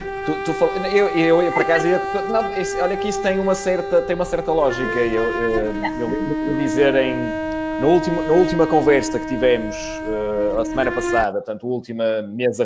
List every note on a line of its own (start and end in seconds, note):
0.00 4.68 G4
4.68 5.62 F4
5.63 10.79 D#4
10.80 11.24 F4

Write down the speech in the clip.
tu, tu fal... eu, eu, eu, por acaso, eu, não, olha que isso tem uma certa, tem uma certa lógica. Eu, eu, eu lembro de dizer em, no último, na última conversa que tivemos uh, a semana passada, portanto, a última mesa